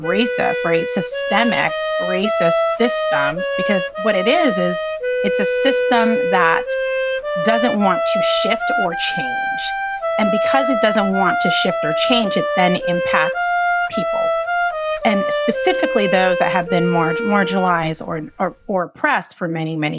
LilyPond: \new Staff \with { instrumentName = "clarinet" } { \time 4/4 \tempo 4 = 108 b'2 cis''4 dis''4 | e''4 dis''4 cis''4 dis''4~ | dis''4 b'2. | c''4 d''4 e''4. f''8 |
g''2 e''2 | f''4 e''4 d''4 c''4 | f''4 e''4 f''8 dis''8 d''4 | c''2 ais'2 | }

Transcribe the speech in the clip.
racist, right? Systemic racist systems, because what it is, is it's a system that doesn't want to shift or change. And because it doesn't want to shift or change, it then impacts people and specifically those that have been mar- marginalized or, or, or oppressed for many, many